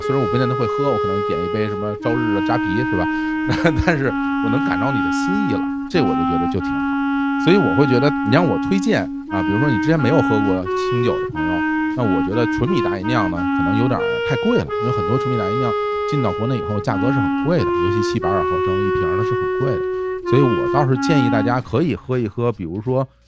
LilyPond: \new Staff \with { instrumentName = "clarinet" } { \time 4/4 \tempo 4 = 89 gis'2. dis'4~ | dis'2 cis'2~ | cis'8. c'4 cis'2~ cis'16~ | cis'4.~ cis'16 dis'4 cis'4 fis'16~ |
fis'8. dis'4 cis'8 dis'8 f'8 dis'8 cis'16~ | cis'8. ais'4 gis'2~ gis'16~ | gis'4 cis'4 f'4 fis'4~ | fis'2 f'4 cis'4 | }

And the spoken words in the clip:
虽然我不见得会喝，我可能点一杯什么朝日的扎啤是吧？那但是我能感着你的心意了，这我就觉得就挺好。所以我会觉得，你让我推荐啊，比如说你之前没有喝过清酒的朋友，那我觉得纯米大吟酿呢，可能有点太贵了，因为很多纯米大吟酿进到国内以后价格是很贵的，尤其七百二毫升一瓶呢是很贵的。所以我倒是建议大家可以喝一喝，比如说